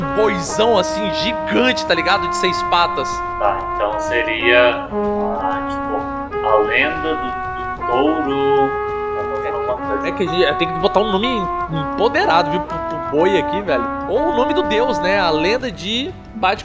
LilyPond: \new Staff \with { instrumentName = "trombone" } { \time 4/4 \tempo 4 = 123 cis'4 dis'2. | f'1 | dis'4 cis'4 gis4 cis'4~ | cis'4 gis'4 fis'2 |
f'8 fis'8 gis'2. | cis'4 fis'2 f'4 | cis'4 d'4 e'4 d'4 | cis'4 d'2. | }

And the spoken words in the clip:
boizão assim gigante, tá ligado? De seis patas. Tá, então seria. Ah, tipo, a lenda do, do touro. É que a gente tem que botar um nome empoderado, viu, pro, pro, boi aqui, velho. Ou o nome do deus, né? A lenda de bate